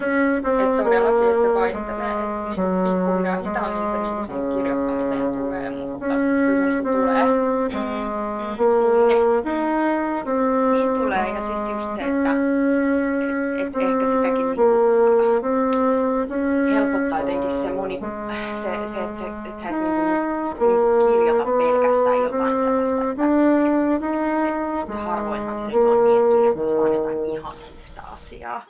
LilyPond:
\new Staff \with { instrumentName = "bassoon" } { \time 4/4 \tempo 4 = 70 cis'8 c'8 ais4 gis4 fis4 | gis4 cis2 cis'4 | c'4 gis4 ais4 dis'4 | c'4 gis4 cis'2 |
c'4 ais4 c'4 cis'4 | cis4 gis2 dis'4 | ais4 b4 c'4 d'4 | dis'4 gis4 ais4 dis4 | }